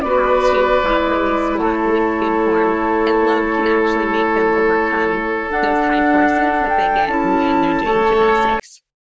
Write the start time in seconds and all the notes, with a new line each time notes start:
0.00 B3 F#4 B4 D5
0.83 G#3 E4
1.57 A3 A4
1.63 C#5
5.50 D4 F#5
6.68 G5
7.06 C#4 E4 A5
7.83 A3 A4 C#5